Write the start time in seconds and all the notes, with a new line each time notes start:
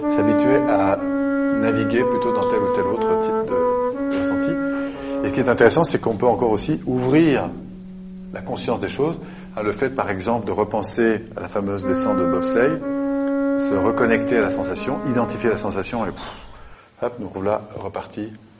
0.00 D4
0.96 C#4
1.98 B3
2.94 A3
3.47 B3
3.92 C#4
4.92 C#3
5.90 F#3
11.80 C4
12.79 C#4
14.75 G#3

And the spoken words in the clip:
s'habituer à naviguer plutôt dans tel ou tel autre type de, ressenti. Et ce qui est intéressant, c'est qu'on peut encore aussi ouvrir la conscience des choses. hein, le fait, par exemple, de repenser à la fameuse descente de bobsleigh, se reconnecter à la sensation, identifier la sensation et pff, hop, nous voilà repartis